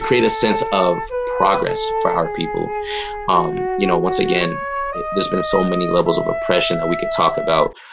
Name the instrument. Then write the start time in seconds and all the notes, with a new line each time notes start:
flute
0.00 A4
1.09 B4
1.65 A4
2.20 G#4
3.30 F#4
4.39 C#5
4.92 D#5
6.04 E5